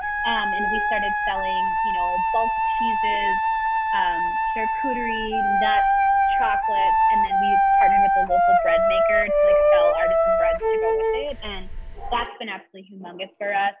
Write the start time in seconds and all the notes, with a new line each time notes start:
0.00 G#5
1.33 A5
5.30 G5
6.61 A5
7.29 G5
8.27 F5
8.58 E5
9.26 D5
9.92 E5
10.60 A4